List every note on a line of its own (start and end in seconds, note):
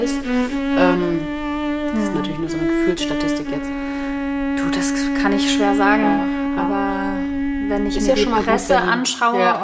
0.00 0.24 C#4
0.24 0.49 B3
0.50 0.98 C#4
0.98 2.45 D4
2.47 2.96 E4
2.98 3.44 D4
3.44 8.85 C#4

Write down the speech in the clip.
ist. Ähm, das Mhm. ist natürlich nur so eine Gefühlsstatistik jetzt. Du, das kann ich schwer sagen. Ja. Aber wenn ich Ist mir ja die Presse anschaue ja.